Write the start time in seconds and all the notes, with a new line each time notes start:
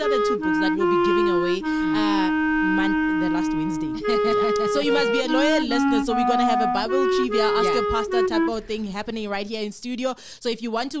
0.00 G#4
0.38 D#4
0.77 F4
1.60 D#4
4.01 G#4
4.83 A#4
5.24 D#4
5.65 C#4
6.05 B3
6.85 F#4
7.28 G#4
8.08 F#4
8.29 E4